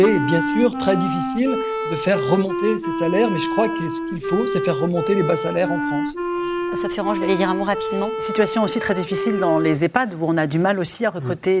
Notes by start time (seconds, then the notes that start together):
0.00 D4
0.70 C4
1.42 A4
2.10 G4
2.45 F4
2.79 E4
4.20 G4
4.93 A4
5.59 D4
6.13 F4
6.98 E4
7.69 A4
9.08 G4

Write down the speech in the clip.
est bien sûr très difficile de faire remonter ces salaires, mais je crois que ce qu'il faut, c'est faire remonter les bas salaires en France. Sophie je voulais dire un mot rapidement. Situation aussi très difficile dans les EHPAD où on a du mal aussi à recruter